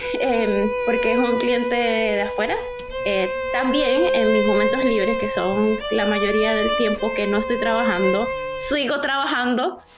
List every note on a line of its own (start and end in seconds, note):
0.00 2.89 B4
2.89 5.80 C5
5.80 6.97 D5
6.98 8.73 C5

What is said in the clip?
em, porque es un cliente de afuera. Eh, también en mis momentos libres, que son la mayoría del tiempo que no estoy trabajando, sigo trabajando